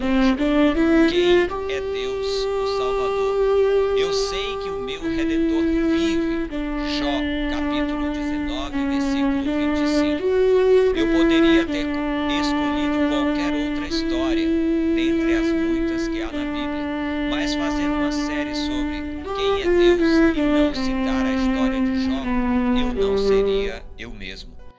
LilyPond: \new Staff \with { instrumentName = "viola" } { \time 4/4 \tempo 4 = 81 c'8 d'8 e'8 f'8 g'2~ | g'2~ g'8. e'4~ e'16~ | e'8. d'2. cis'16~ | cis'8. d'4 fis'4 e'4 d'16~ |
d'2~ d'8. e'4~ e'16~ | e'2 d'2~ | d'2 g'8 f'8 e'8 d'8 | c'2 b4 g4 | }